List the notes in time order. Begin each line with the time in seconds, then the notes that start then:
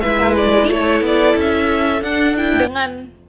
0.00 G#3 E4 B4 E5
0.36 D5
0.68 A3 A4 C#5
1.01 B3 D5
1.36 C#4 E5
2.01 D4 F#5
2.36 E4 G5